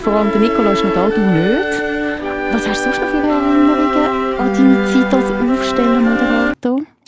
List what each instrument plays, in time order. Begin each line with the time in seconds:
0.00 cello C#4 E4, violin A4, oboe E5
1.10 cello D4, oboe F#5
2.18 cello B3, violin G4, oboe G5
3.29 cello C4, oboe E5
4.35 cello G3, oboe F5
4.41 cello B3
5.46 cello C4, oboe E5
6.03 cello D4, oboe F5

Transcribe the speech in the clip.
Vor allem der Nikola ist noch da, du nicht. Was hast du sonst noch für Erinnerungen an deine Zeit als Aufstellermoderator?